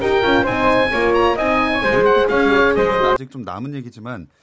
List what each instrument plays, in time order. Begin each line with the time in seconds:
0.00 double bass D#4, horn G4, flute A#4, oboe G5
0.22 double bass C#4, horn F4
0.42 double bass C4, horn D#4, flute C5, oboe G#5
0.91 double bass A#3, horn F4, flute C#5
1.14 oboe A#5
1.35 double bass C4, horn D#4, flute D#5, oboe G#5
1.73 flute C#5
1.83 double bass G#3, horn G#4, flute C5
2.04 oboe F#5
2.28 double bass C#4, flute C#5, oboe F5
2.74 double bass G#3, flute C5, oboe D#5
2.96 horn F#4